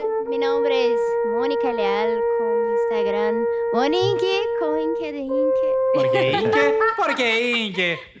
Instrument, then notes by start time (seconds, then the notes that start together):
horn
0.00 A4
0.26 A#4
5.27 C5
6.38 A4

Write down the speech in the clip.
Mi nombre es Mónica Leal con Instagram Monique con LinkedIn. Porque Inque, porque Inque.